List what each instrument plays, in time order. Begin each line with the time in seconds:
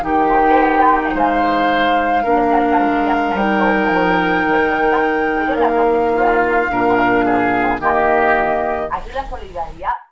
0.00 bassoon D#3, clarinet D#4, oboe G4, flute G5
1.13 bassoon G#3, oboe C5, flute F5
2.23 bassoon A#3, clarinet D4, oboe A#4
2.78 bassoon G#3
3.33 bassoon G3, clarinet D#4, flute G5
3.89 bassoon F3
4.45 bassoon D#3
5.55 bassoon A#3, flute F5
6.15 oboe F4
6.69 bassoon A#2, clarinet D4, oboe A#4
7.25 oboe G#4
7.79 bassoon D#3, clarinet A#3, oboe G4, flute D#5